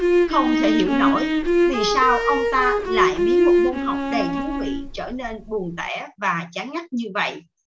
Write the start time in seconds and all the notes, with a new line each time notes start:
0.00 F4
0.30 D#4
0.86 C#4
1.14 D#4
1.45 F4
1.73 G#4
2.00 A#4
2.54 G#4
2.85 F#4
3.16 F4
3.72 C#4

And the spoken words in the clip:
Không thể hiểu nổi vì sao ông ta lại biến một môn học đầy thú vị trở nên buồn tẻ và chán ngắt như vậy.